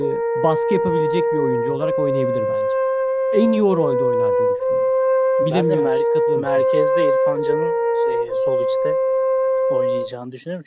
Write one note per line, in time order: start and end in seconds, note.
0.00 1.79 A#4
1.79 3.64 C5
3.67 4.59 B4
4.59 5.51 C5
5.53 6.44 A#4
6.44 7.35 C5
7.35 8.27 A#4
8.28 10.12 C5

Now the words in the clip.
baskı yapabilecek bir oyuncu olarak oynayabilir bence. En iyi o rolde oynar diye düşünüyorum. Ben de Bilemiyorum, mer- merkezde İrfan Can'ın e, sol içte oynayacağını düşünüyorum.